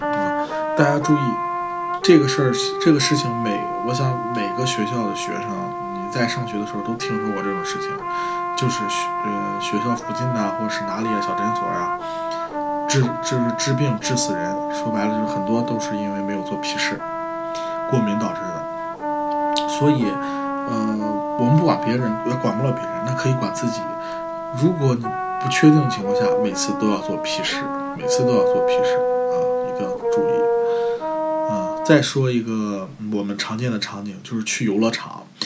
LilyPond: \new Staff \with { instrumentName = "trombone" } { \time 4/4 \tempo 4 = 60 d'8 dis'8 f'4 g'4 f'4~ | f'2. g'4 | f'2 e'4 f'4 | e'8 d'8 e'4 d'2~ |
d'4 e'2 d'4 | cis'4 d'4 e'2~ | e'4 fis'4 b8 cis'8 dis'8 cis'8 | b2 ais4 dis'4 | }